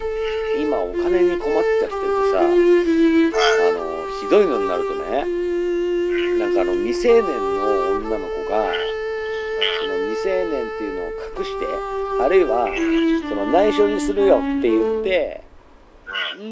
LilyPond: \new Staff \with { instrumentName = "viola" } { \time 4/4 \tempo 4 = 127 a'2 f'4 a'4 | g'4 f'4 e'4 a'4 | g'2. f'4~ | f'2. g'4~ |
g'4 a'2.~ | a'1 | g'2. e'4 | d'2 cis'4 a4 | }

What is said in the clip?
今お金に困っちゃっててさはい。あのひどいのになるとねうん。なんかあの未成年の女の子がうん。その未成年っていうのを隠してあるいはうん。その内緒にするよって言ってうん。